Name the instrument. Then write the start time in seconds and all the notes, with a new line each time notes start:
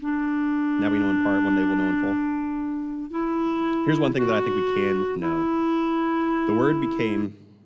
clarinet
0.00 D4
3.10 E4
4.15 F#4
5.19 E4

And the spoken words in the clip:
Now we know in part, one day we'll know in full. Here's one thing that I think we can know the Word became